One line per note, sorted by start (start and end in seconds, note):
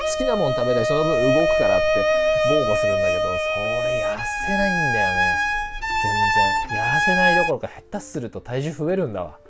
0.00 4.17 D#5
4.17 5.81 G#5
5.81 6.64 A5
6.69 7.51 G#5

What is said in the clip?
きなもん食べたい、その分動くからって豪語するんだけど、それ痩せないんだよね。全然。痩せないどころか下手すると体重増えるんだわ。